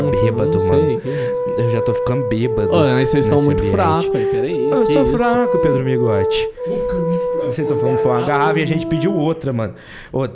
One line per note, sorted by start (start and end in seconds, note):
0.00 0.32 B4
0.32 1.01 A4
1.04 2.40 B4
2.40 3.78 A4
3.80 4.48 G4
4.48 5.16 A4
5.16 5.82 B4
5.82 6.51 A4
6.57 7.57 B4
7.57 8.26 A4
8.27 8.61 G#4
8.61 9.30 E4